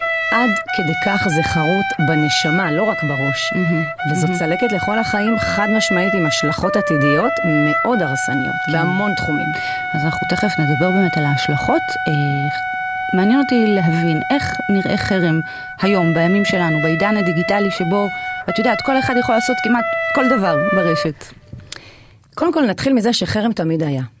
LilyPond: \new Staff \with { instrumentName = "trumpet" } { \time 4/4 \tempo 4 = 91 e''4 fis''4 g''4 fis''4 | e''2 fis''2 | e''2 d''4 e''4 | fis''1~ |
fis''1~ | fis''1 | e''2. fis''4 | e''8 fis''16 g''16 fis''4 e''4 d''4 | }